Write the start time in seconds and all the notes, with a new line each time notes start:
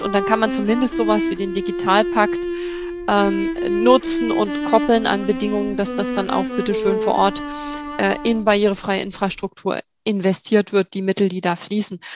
0.00 G4
0.42 C4
0.66 D4
0.91 E4
1.35 F4
3.15 E4
3.55 F4
4.03 E4
4.45 D4
4.90 C4
5.84 B3
6.26 C4
6.48 B3
6.69 A3
7.14 D4